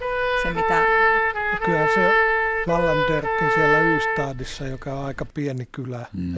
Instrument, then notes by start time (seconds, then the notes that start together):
oboe
0.00 B4
0.55 A4
1.34 G#4
1.60 A4
2.68 B4
3.23 A4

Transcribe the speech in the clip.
se mitä... No kyllähän se Wallanderkin siellä Ystadissa, joka on aika pieni kylä mm.